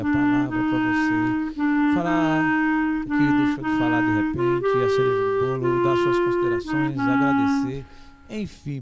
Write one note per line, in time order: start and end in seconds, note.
0.00 0.48 D4
0.48 1.50 D#4
1.56 2.02 D4
2.02 3.04 D#4
3.06 3.57 D4
3.60 4.34 D#4
4.34 4.60 F4
4.60 5.60 G4
5.60 6.62 F4
6.63 6.89 D#4
6.94 7.71 C#4